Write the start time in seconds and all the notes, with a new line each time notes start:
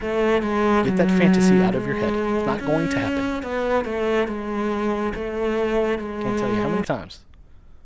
0.00 A3
0.42 G#3
0.86 F#3
1.73 G#3
2.59 C#4
3.42 B3
3.85 A3
4.27 G#3
5.14 A3
5.98 G#3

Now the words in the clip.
Get that fantasy out of your head. It's not going to happen. Can't tell you how many times.